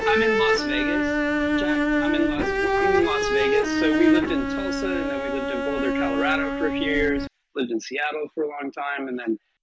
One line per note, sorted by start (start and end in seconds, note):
0.00 0.56 A4
0.56 2.38 D4
2.42 3.02 G4
3.02 3.63 G#4
3.63 4.23 D#4
4.25 7.27 C#4